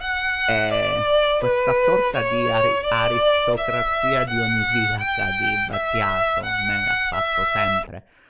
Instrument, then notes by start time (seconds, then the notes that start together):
violin
0.00 F#5
0.70 D5
1.41 B4
2.14 C#5
2.82 D5
3.57 E5
4.27 F#5
4.98 G5
5.72 E5
6.43 F#5
7.12 E5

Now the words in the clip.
È questa sorta di ari- aristocrazia dionisiaca di Battiato a me ha fatto sempre